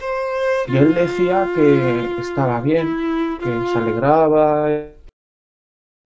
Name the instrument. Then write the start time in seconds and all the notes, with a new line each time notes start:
violin
0.00 C5
0.67 F4
2.76 E4
3.40 F4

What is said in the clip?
Y él decía que estaba bien, que se alegraba